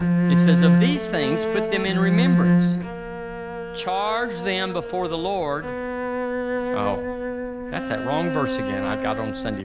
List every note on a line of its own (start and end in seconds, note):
0.00 0.93 F3
0.93 1.87 A3
1.87 2.81 F3
2.82 5.62 A#3
5.62 7.73 B3
7.73 9.61 C4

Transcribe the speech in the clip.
It says, Of these things put them in remembrance, charge them before the Lord. Oh, that's that wrong verse again. I got on Sunday.